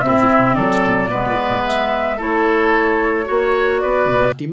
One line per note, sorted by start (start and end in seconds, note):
0.00 0.56 C4
0.00 1.09 C4
0.00 0.55 E4
0.00 0.54 E5
0.54 1.10 F#3
0.54 1.09 A4
0.54 1.62 D5
1.09 2.19 G#3
1.09 2.17 B3
1.09 2.16 B4
1.66 2.20 E5
2.16 3.27 A3
2.16 3.24 E4
2.16 3.25 A4
2.16 3.79 C#5
3.24 3.83 A#3
3.24 4.32 F#4
3.24 3.81 C#5
3.79 4.32 B3
3.79 4.32 B4
3.79 4.32 D5